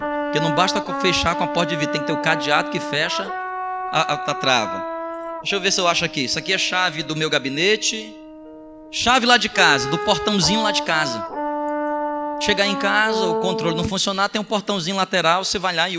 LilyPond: \new Staff \with { instrumentName = "trombone" } { \time 4/4 \tempo 4 = 138 d'2 cis'4 d'4~ | d'2. e'8 fis'8~ | fis'2~ fis'8 e'4.~ | e'8 dis'2.~ dis'8~ |
dis'1~ | dis'2 gis'2 | d'4 e'4 d'2~ | d'4 cis'4 a2 | }